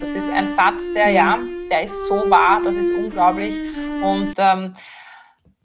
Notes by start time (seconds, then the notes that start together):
0.00 D4
0.60 F4
1.87 G4
2.46 F4
3.12 D#4
3.73 D4